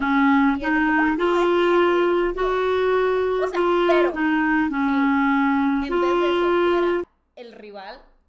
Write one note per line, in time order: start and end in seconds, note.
0.00 0.56 C#4
0.61 1.17 D#4
1.17 2.34 F4
2.34 3.52 F#4
3.52 4.11 F4
4.12 4.69 D#4
4.69 5.87 C#4
5.88 7.04 F4